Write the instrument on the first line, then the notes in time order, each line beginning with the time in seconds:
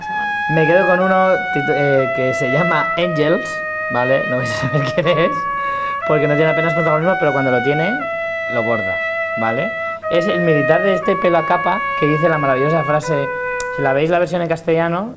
trumpet
0.00 G#5
1.00 F#5
1.98 E5
3.01 D#5
5.03 C#5
6.00 E5
7.01 F#5
8.00 E5
10.02 D#5
11.02 C#5
13.02 B4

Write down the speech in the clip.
semana. Me quedo con uno eh, que se llama Angels, ¿vale? No vais a saber quién es, porque no tiene apenas protagonismo, pero cuando lo tiene, lo borda, ¿vale? Es el militar de este pelo a capa que dice la maravillosa frase, si la veis la versión en castellano,